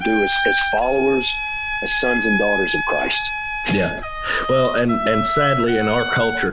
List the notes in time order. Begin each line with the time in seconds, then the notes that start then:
0.00 G5
0.81 G#5
4.02 D#5
4.88 E5
5.66 F#5